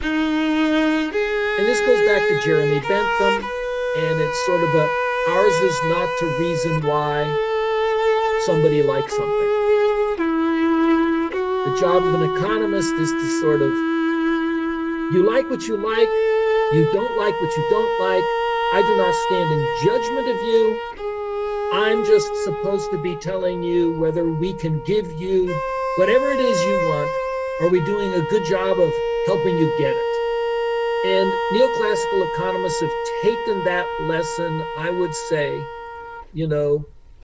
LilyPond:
\new Staff \with { instrumentName = "violin" } { \time 4/4 \tempo 4 = 53 dis'4 gis'4. ais'8 b'4~ | b'2 a'2 | gis'4 e'4 fis'4 e'4~ | e'2 a'4 ais'4~ |
ais'2~ ais'8 gis'4.~ | gis'8 ais'2 c''4.~ | c''8 ais'2.~ ais'8~ | ais'1 | }